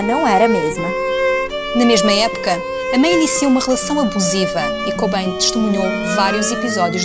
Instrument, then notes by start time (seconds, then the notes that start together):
violin
0.00 A#4
0.74 C5
1.49 D5
2.21 C5
3.70 D5
5.19 D#5